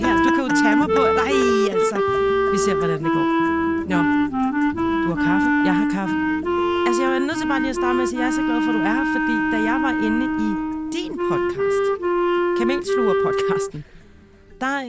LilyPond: \new Staff \with { instrumentName = "clarinet" } { \time 4/4 \tempo 4 = 140 e'4 d'4 a'4 g'4 | a'8 g'2~ g'8 e'4~ | e'4 d'4 c'8 d'8 e'4 | d'2 dis'4 f'4~ |
f'4 dis'4 f'4 dis'4~ | dis'1~ | dis'2 f'4 g'4 | f'2 g'2 | }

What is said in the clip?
her. Du kan jo tage mig på... Nej, altså. Vi ser, hvordan det går. Nå, du har kaffe. Jeg har kaffe. Altså, jeg var nødt til bare lige at starte med at sige, at jeg er så glad for, at du er her, fordi da jeg var inde i din podcast, Kamelsluger-podcasten, der